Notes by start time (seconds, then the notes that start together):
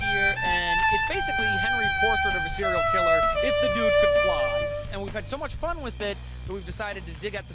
0.00 G5
0.35 A5
1.11 G5
2.61 E5
3.35 D5